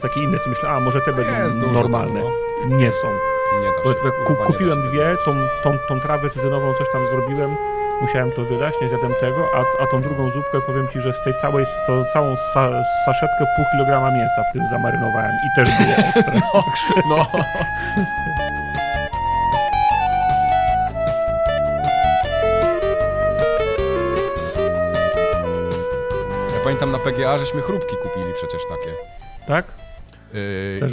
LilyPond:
\new Staff \with { instrumentName = "flute" } { \time 4/4 \tempo 4 = 66 d''2 ais'4 c''4~ | c''4 d''2 c''4 | gis'4 ais'4 c''4 cis''4 | dis''2 f''2 |
g''2 ais''4 gis''4~ | gis''4 ais''8 gis''8 fis''4 e''4 | fis''8 e''8 dis''4 cis''4 dis''4 | b'1 | }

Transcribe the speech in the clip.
takie inne. Sobie myślę, a może te będą normalne. tego, Nie są. Nie da się, ku, da kupiłem się dwie, tą, tą, tą trawę cytrynową coś tam zrobiłem, musiałem to wylać, nie zjadłem tego, a, a tą drugą zupkę powiem ci, że z tej całej, to, całą sa, saszetkę pół kilograma mięsa w tym zamarynowałem i też było ostre. No. Ja pamiętam na PGA, żeśmy chrupki kupili przecież takie. tak? Yy,